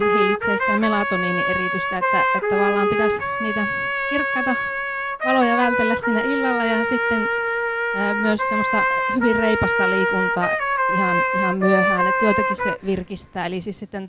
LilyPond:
\new Staff \with { instrumentName = "trumpet" } { \time 4/4 \tempo 4 = 150 gis'4 ais'8 c''8 cis''2~ | cis''4 c''4 gis'2 | cis''1~ | cis''4 dis''8 cis''8 b'4 ais'4~ |
ais'1~ | ais'4 c''2 ais'4~ | ais'2 dis''8 cis''8 c''4~ | c''4 d''4 c''4. b'8 | }